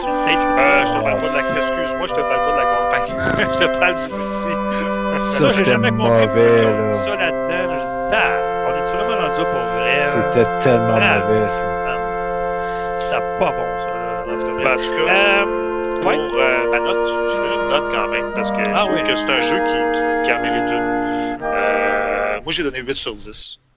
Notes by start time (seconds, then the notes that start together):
0.00 B3 D4 D5 G5
1.03 C4 G4 C5 E5
2.07 B3 D5 F5
3.06 C4 C5 E5
4.08 G3 B4 D5
6.12 C4 C5 E5
7.12 C3
7.66 F5
8.15 F3 A4
14.25 A3 F4 C5
16.29 A#3 A#4 D5
17.32 G#3
18.29 G3 A#3 D#5
18.83 G#3 D#4 G#4
19.34 A#3 F5
20.35 A#2 D4
21.37 D#3 A#3 G4 D#5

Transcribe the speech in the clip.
sur le stage. tout Euh, je te Oh. parle pas de la. Excuse-moi, je te parle pas de la campagne. je te parle du multi. ça, Ça, j'ai jamais compris mauvais, ont là. ça là-dedans. Je dis, on est vraiment rendu là pour vrai? C'était tellement mauvais, ça. C'était pas bon, ça. Là, en tout cas, bref. Ben, en tout cas, Euh, ouais. pour euh, ma note, j'ai donné une note quand même parce que Ah je trouve oui. que c'est un jeu qui, qui, qui en mérite une. Mhm. Euh, moi, j'ai donné 8 sur 10